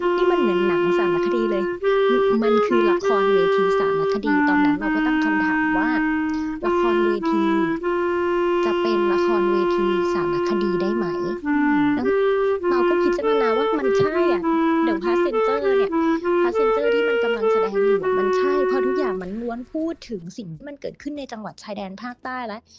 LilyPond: \new Staff \with { instrumentName = "clarinet" } { \time 4/4 \tempo 4 = 100 f'2. g'4 | gis'8 f'8 g'2 d'4 | dis'2. f'4 | e'4 f'2.~ |
f'2. d'4 | g'4 f'4 a'4 g'8 f'8 | e'4 f'8 a'8 g'8 e'8 f'8 a'8 | ais'4 a'8 g'8 fis'2 | }